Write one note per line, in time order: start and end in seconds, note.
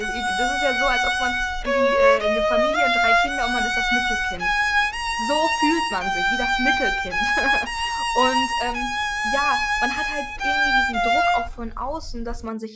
0.00 1.64 F#5
1.65 2.19 C#5
2.20 2.74 D#5
2.74 3.28 F5
3.28 4.37 F#5
4.39 4.92 G#5
4.92 6.00 A#5
6.00 7.09 G5
7.11 7.65 G#5
7.65 8.74 A#5
8.74 10.37 G#5
10.39 10.93 G5
10.93 11.47 F5